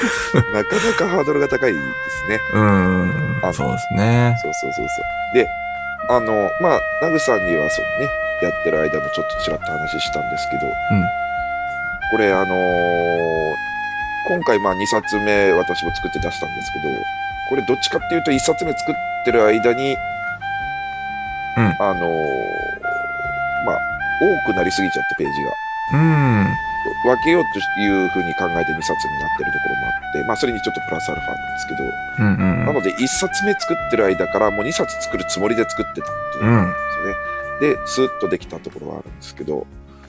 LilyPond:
\new Staff \with { instrumentName = "trumpet" } { \time 4/4 \tempo 4 = 50 ais'4 c''2 f''4~ | f''4 dis''2. | f''2 g''4 gis''4 | ais''8 gis''8 g''2 f''4~ |
f''4 g''2 f''4 | g''4 a''2 g''4 | a''8 g''8 fis''2 e''8 fis''16 g''16 | e''2 d''2 | }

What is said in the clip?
なかなかハードルが高いですね。うーんそうですね。そうそうそうそう。で、あの、まあ、ナグさんにはそうね、やってる間もちょっとちらっと話したんですけど、うんこれ、あのー 今回、まあ、2冊目、私も作って出したんですけど、これ、どっちかっていうと、1冊目作っ てる間に、うんあのーまあ、多くなりすぎちゃって、ページが。うーん。分けようというふうに考えて2冊になってるところもあって、まあ、それにちょっとプラスアルファなんですけど、うんうん。なので1冊目作ってる間からもう2冊作るつもりで作ってたっていうのがあるんですよね。で、スーッとできたところはあるんですけど、